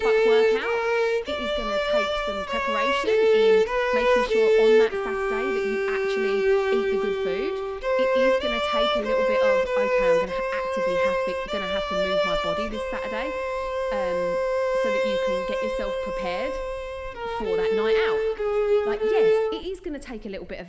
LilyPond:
\new Staff \with { instrumentName = "violin" } { \time 4/4 \tempo 4 = 98 a'4 ais'4 d''2 | cis''4 a'4 b'4 a'4 | g'1~ | g'8. c''4 d''4 c''4 b'16~ |
b'8. c''2 d''4~ d''16~ | d''8. c''2.~ c''16~ | c''1 | ais'8 a'4. gis'4 a'4 | }